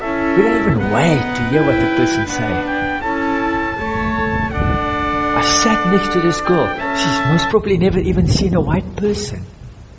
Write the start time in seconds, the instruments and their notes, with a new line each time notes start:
0.00 double bass C#4, viola E4, oboe A4, trumpet E5
0.77 viola B3, double bass D#4, oboe B4, trumpet F#5
1.51 viola E4, double bass E4, trumpet G5
2.26 double bass B3, viola D4, trumpet F#5
2.66 trumpet G5
3.01 double bass C#4, viola E4, oboe A4, trumpet A5
3.77 double bass A3, viola A4, oboe C#5
4.50 double bass D4, oboe D5, trumpet F#5
6.44 trumpet G5
6.76 double bass C#4, oboe E5, trumpet A5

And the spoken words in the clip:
We don't even wait to hear what the person say. I sat next to this girl. She's most probably never even seen a white person.